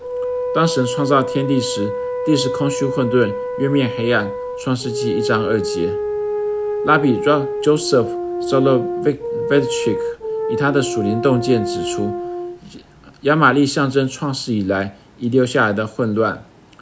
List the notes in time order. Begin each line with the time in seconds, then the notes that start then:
0.00 B4
4.80 G#4
7.71 F4
9.20 A#4
10.20 A4
10.66 F4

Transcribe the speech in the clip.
当神创造天地时，地是空虚混沌，渊面黑暗。创世纪一章二节。拉比 Joseph Soloveitchik 以他的属灵洞见指出，亚玛力象征创世以来遗留下来的混乱。